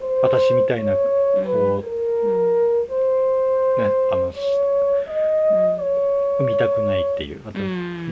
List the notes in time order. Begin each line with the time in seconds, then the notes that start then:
0.00 C5
0.75 C#5
1.45 B4
1.83 A#4
2.88 C5
4.33 C#5
5.06 D#5
5.78 C#5